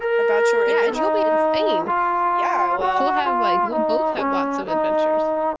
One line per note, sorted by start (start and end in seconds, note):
0.00 0.92 A#4
0.93 1.85 D#4
1.87 2.79 F4
2.81 3.25 F#4
3.25 3.71 F4
3.71 4.17 D#4
4.19 4.65 C#4
4.66 5.56 D#4